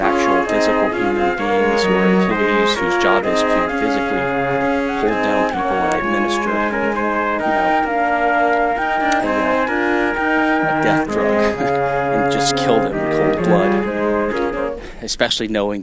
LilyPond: <<
  \new Staff \with { instrumentName = "flute" } { \time 4/4 \tempo 4 = 130 cis''4 dis''4 f''2 | dis''2 cis''4 dis''4 | f''2~ f''8 fis''8 gis''4 | fis''4 gis''2. |
g''4 f''2 g''4 | gis''2 g''2 | dis''4 f''2. | dis''4 cis''4 c''4 ais'8 c''16 cis''16 | }
  \new Staff \with { instrumentName = "trumpet" } { \time 4/4 gis'2. cis''4~ | cis''4 c''4 ais'4 gis'4~ | gis'1 | cis''2 c''8 ais'8 c''4 |
ais'1 | c''4 ais'2. | gis'1 | g'4 gis'2. | }
  \new Staff \with { instrumentName = "horn" } { \time 4/4 f'4 dis'4 f'4 ais'4~ | ais'4 gis'4 f'4 dis'4 | cis'2. dis'4 | cis'8 dis'8 f'4 dis'8 cis'8 dis'4~ |
dis'4 d'2 dis'4~ | dis'4 f'4 dis'2 | c'4 cis'2 c'4 | ais4 f'4 dis'4 f'8 cis'8 | }
  \new Staff \with { instrumentName = "cello" } { \time 4/4 cis'4 c'4 cis'8 c'8 ais8 gis8 | fis4 gis4 ais4 c'4 | cis'4 cis4 cis'4 c'4 | ais4 gis2. |
dis'4 ais2 dis'8 d'8 | c'4 d'4 dis'4 dis4 | gis4 cis2. | dis4 f8 g8 gis4 cis'8 ais8 | }
>>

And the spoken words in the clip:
actual physical human beings who are employees whose job is to physically hold down people and administer, you know, a uh, a death drug and just kill them in cold blood. Especially knowing